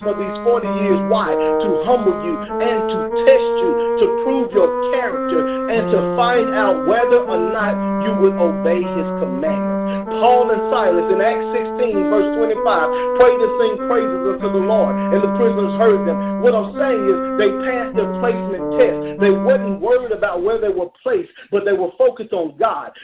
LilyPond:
\new Staff \with { instrumentName = "bassoon" } { \time 4/4 \tempo 4 = 97 gis4 g4 dis4 gis4 | a4 ais2~ ais16 b8.~ | b16 c'4 f4 c'4 b8 a16~ | a16 g2 fis4 g8.~ |
g16 a2. d'8.~ | d'16 b2 c'4 g8.~ | g2. c'4~ | c'4 fis4 d4 g4 | }